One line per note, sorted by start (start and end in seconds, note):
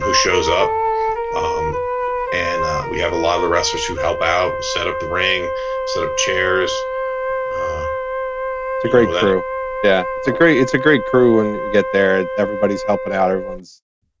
0.00 0.28 C5
0.30 0.58 A#4
0.58 1.15 A4
1.15 1.71 A#4
1.71 2.26 B4
2.26 2.81 C5
2.81 3.95 A#4
3.95 13.57 C5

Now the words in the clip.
who shows up. Um, and uh, we have a lot of the wrestlers who help out, set up the ring, set up chairs. Uh, It's a great know, that- crew. Yeah, it's a great it's a great crew when you get there. Everybody's helping out. Everyone's.